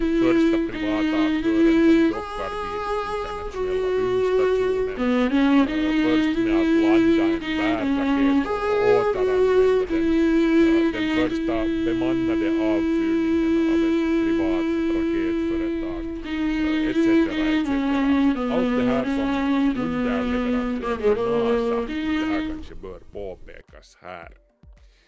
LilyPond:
\new Staff \with { instrumentName = "viola" } { \time 4/4 \tempo 4 = 85 e'4 dis'4 e'4 gis'4~ | gis'4 fis'2 b8 cis'8 | dis'4 e'4. dis'8 cis'4 | gis'4 fis'4 e'4. dis'8 |
e'1~ | e'2. dis'4 | e'8 dis'8 cis'4 b4 cis'4 | b4. ais16 gis16 ais4 dis'4 | }